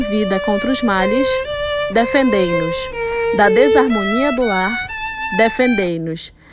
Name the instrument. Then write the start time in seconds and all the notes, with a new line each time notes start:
violin
0.00 D5
0.96 C5
1.44 D5
1.95 C5
2.91 A#4
3.43 A4
3.89 E5
4.41 F#5
4.88 A5
5.60 G5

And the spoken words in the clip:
vida contra os males, defendei-nos. Da desarmonia do lar, defendei-nos.